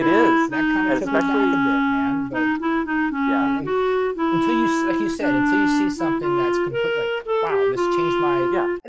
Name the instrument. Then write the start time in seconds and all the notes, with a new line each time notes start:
clarinet
0.00 E4
0.49 D#4
1.03 C#4
2.31 D#4
2.59 E4
2.85 D#4
3.11 C#4
3.63 F#4
4.14 E4
5.18 D4
5.96 E4
6.20 F4
6.71 A#4
7.25 A4
7.49 G4
7.74 F4